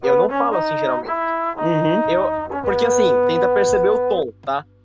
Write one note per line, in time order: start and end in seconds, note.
0.02 0.29 B3
0.29 0.51 C#4
0.51 1.04 D#4
1.07 1.57 E4
1.57 2.50 D#4
2.51 2.63 C#4
2.63 4.22 B3